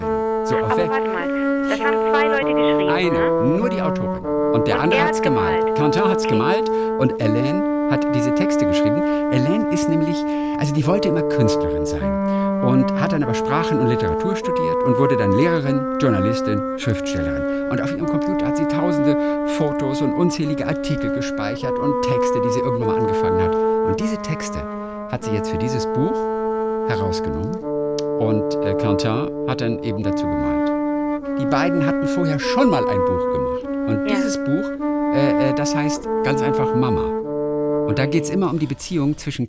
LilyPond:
\new Staff \with { instrumentName = "bassoon" } { \time 4/4 \tempo 4 = 50 a4 cis'8 a8 d8 e8 fis8 d8 | a2 d'2~ | d'4 d4 g4 a4 | b4 c'4 cis'4 d'4~ |
d'4 cis'4 b4 a4 | gis4 a2 d4~ | d4 d'4 cis'4 b4 | cis'4 d'4 a4 d4 | }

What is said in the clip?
Wendung. So, auf Aber warte mal, das haben zwei Leute geschrieben. Eine, ne? nur die Autorin. Und der und andere hat es gemalt. gemalt. Quentin hat es okay. gemalt und Hélène hat diese Texte geschrieben. Hélène ist nämlich, also die wollte immer Künstlerin sein und hat dann aber Sprachen und Literatur studiert und wurde dann Lehrerin, Journalistin, Schriftstellerin. Und auf ihrem Computer hat sie tausende Fotos und unzählige Artikel gespeichert und Texte, die sie irgendwann mal angefangen hat. Und diese Texte hat sie jetzt für dieses Buch herausgenommen und äh, Quentin hat dann eben dazu gemalt. Die beiden hatten vorher schon mal ein Buch gemacht. Und ja. dieses Buch, äh, äh, das heißt ganz einfach Mama. Und da geht es immer um die Beziehung zwischen